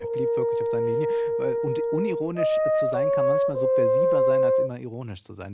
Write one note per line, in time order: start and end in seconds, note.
0.00 2.35 A#4
2.35 2.93 D#5
2.93 3.51 C#5
3.53 4.71 C5